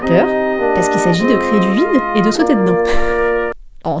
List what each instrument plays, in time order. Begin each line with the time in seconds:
0.00 tuba C4, trombone D#4, horn G4, trumpet D#5
0.57 tuba A#3, trombone D4
1.17 tuba G#3, trombone C4, horn F4
1.76 trombone F4
2.36 tuba A#3, trombone A#3, trumpet D5
2.96 trombone A#4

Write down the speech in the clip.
peur, parce qu'il s'agit de créer du vide et de sauter dedans. on